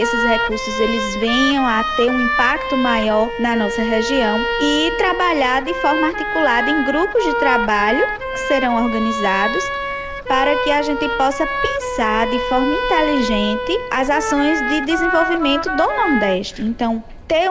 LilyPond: \new Staff \with { instrumentName = "oboe" } { \time 4/4 \tempo 4 = 117 ais'4 c''4. d''8 dis''4 | d''4 c''4 ais'2~ | ais'2. c''4 | gis'2 ais'4 gis'4 |
c''4 cis''2. | b'4 ais'4 cis''4 b'4~ | b'2.~ b'8 a'8 | gis'4 fis'4 e'8 fis'8 gis'4 | }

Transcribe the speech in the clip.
esses recursos eles venham a ter um impacto maior na nossa região e trabalhar de forma articulada em grupos de trabalho que serão organizados para que a gente possa pensar de forma inteligente as ações de desenvolvimento do Nordeste. Então, ter